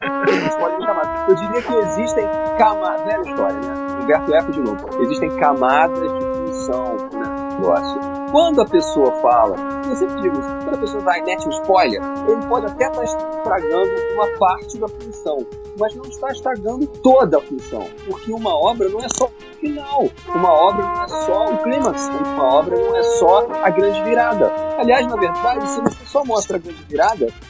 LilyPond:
\new Staff \with { instrumentName = "trombone" } { \time 4/4 \tempo 4 = 74 cis'8 dis'8 e'4 dis'2 | cis'2 c'2~ | c'8. cis'2 dis'4 cis'16~ | cis'4.~ cis'16 dis'4 cis'4 dis'16~ |
dis'8. ais'4 gis'2~ gis'16~ | gis'1~ | gis'4 f'4 dis'4 cis'4 | ais4 dis'2 f'8 cis'8 | }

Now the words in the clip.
Spoiler em camada. Eu diria que existem camadas. Velha história, né? Humberto Eco de novo. Existem camadas de função pro negócio. Quando a pessoa fala, eu sempre digo isso, quando a pessoa vai mete um spoiler, ele pode até estar estragando uma parte da função. mas não está estragando toda a função. Porque uma obra não é só final, uma obra não é só o clímax, uma obra não é só a grande virada. Aliás, na verdade, se você só mostra a grande virada,